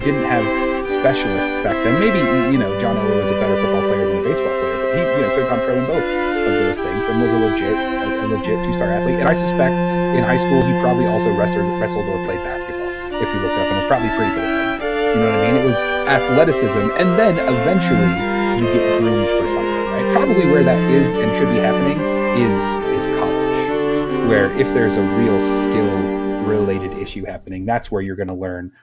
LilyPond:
<<
  \new Staff \with { instrumentName = "violin" } { \time 4/4 \tempo 4 = 71 c''4 g''4 e''4 d''4~ | d''4 e''2 f''4 | g''2 a''2~ | a''2.~ a''8 ais''8~ |
ais''8 a''8 g''8 f''4 g''8 f''8 e''8~ | e''8 f''4. dis''8 d''8 c''4~ | c''4 d''4 c''8 ais'8 a'4~ | a'8 g'2.~ g'8 | }
  \new Staff \with { instrumentName = "violin" } { \time 4/4 g'2 c''4 b'4~ | b'4 c''2 b'8 a'8 | g'4 c''2.~ | c''2.~ c''8 d''8~ |
d''8 e''4 d''2 c''8~ | c''4. ais'8 c''8 ais'4. | a'2 g'2 | fis'4 d'2. | }
  \new Staff \with { instrumentName = "viola" } { \time 4/4 e'4 d'4 e'8 f'8 g'4~ | g'2. f'4 | e'2 f'2~ | f'1~ |
f'8 e'4 a'4 g'4.~ | g'8 c'4 f'2 g'8 | f'8 dis'8 d'2 dis'4 | d'8 c'8 ais2. | }
  \new Staff \with { instrumentName = "cello" } { \time 4/4 c'4 b4 c'4 g4~ | g4 c'2 d'4 | e'4 c'4 f2~ | f2~ f8 f'4 d'8~ |
d'8 cis'4 d'8 c'8 b4 c'8 | ais8 a8 f8 g8 a8 ais8 gis8 g8 | f4 fis4 g4 c4 | d4 g2. | }
>>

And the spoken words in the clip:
didn't have specialists back then. Maybe you know John Elway was a better football player than a baseball player, but he you know could have gone pro in both of those things and was a legit a, a legit two star athlete. And I suspect in high school he probably also wrestled wrestled or played basketball if we looked up and was probably pretty good at them. You know what I mean? It was athleticism. And then eventually you get groomed for something, right? Probably where that is and should be happening is is college, where if there's a real skill related issue happening that's where you're going to learn